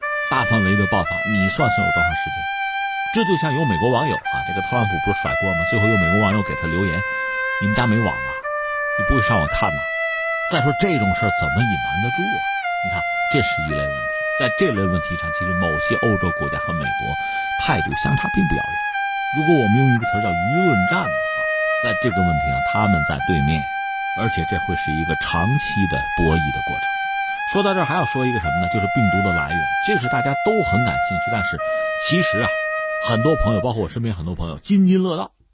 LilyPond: \new Staff \with { instrumentName = "trumpet" } { \time 4/4 \tempo 4 = 57 d''4 e''8 f''8 g''4 a''4 | g''4 e''4 c''2 | d''4 e''4 f''4 g''4 | f''4 dis''4 d''2 |
g''4 gis''4 g''4 f''4 | dis''4 f''4 g''2 | gis''4 g''4 gis''4 f''4 | g''8 f''4. dis''2 | }